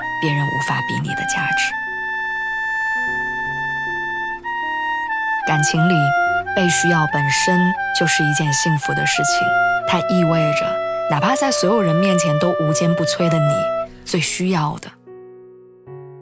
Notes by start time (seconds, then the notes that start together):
0.00 A#5
1.06 G5
1.69 A5
4.43 A#5
5.07 A5
5.41 G5
5.75 F5
6.44 G5
7.09 A5
7.76 G5
8.44 A5
8.81 G5
9.14 F5
9.81 E5
11.18 D5
13.18 E5